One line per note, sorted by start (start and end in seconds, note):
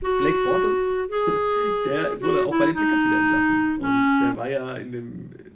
0.02 1.09 F#4
1.09 2.18 G#4
2.20 2.47 F#4
2.48 2.73 E4
2.73 3.79 D#4
3.79 4.34 C#4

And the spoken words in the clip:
Blake Bortles. Der wurde auch bei den Packers wieder entlassen. Und der war ja in dem,